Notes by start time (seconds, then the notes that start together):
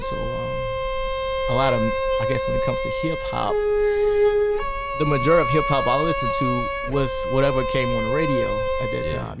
0.00 C5
3.46 G#4
4.58 C#5
6.93 C5